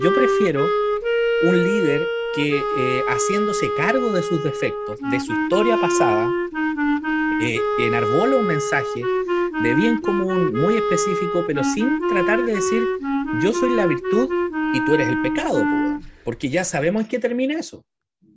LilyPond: \new Staff \with { instrumentName = "clarinet" } { \time 4/4 \tempo 4 = 120 g'4 gis'4 ais'2~ | ais'4 gis'2.~ | gis'2 cis'8 dis'8 f'4~ | f'4 dis'8 d'8 dis'4 gis'4~ |
gis'2 fis'8 f'8 dis'4 | f'8 fis'8 gis'2 cis'8 dis'8 | f'4 fis'4 cis'8 dis'8 f'4 | fis'8 f'8 dis'2 d'4 | }